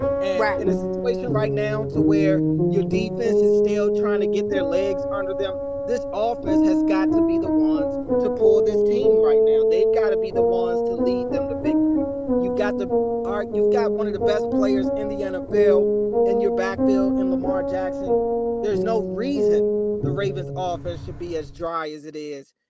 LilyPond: \new Staff \with { instrumentName = "tuba" } { \time 4/4 \tempo 4 = 93 cis'4 fis4 cis4 dis4 | f8 fis8 gis2 cis'4~ | cis'2 dis'4 e'8 dis'8 | cis'8 b8 a8 gis8 a2 |
ais4 b8 cis'8 dis'8 cis'8 b4 | ais4 gis4 ais8 c'8 cis'4 | gis4 ais4 c'4 cis'4 | ais4 fis4 gis4 cis4 | }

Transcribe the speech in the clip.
And Right. in a situation right now to where your defense is still trying to get their legs under them, this offense has got to be the ones to pull this team right now. They've got to be the ones to lead them to victory. You've got the are you've got one of the best players in the NFL in your backfield in Lamar Jackson. There's no reason the Ravens offense should be as dry as it is